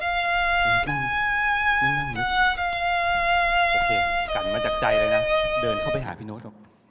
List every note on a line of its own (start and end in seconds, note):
0.00 0.86 F5
0.86 2.15 G#5
2.15 2.57 F#5
2.57 4.27 F5
4.27 5.99 D#5